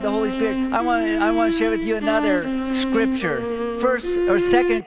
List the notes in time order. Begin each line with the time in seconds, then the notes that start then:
0.00 C4
0.79 E4
2.01 D4
2.42 C4
3.21 A#3
4.03 F4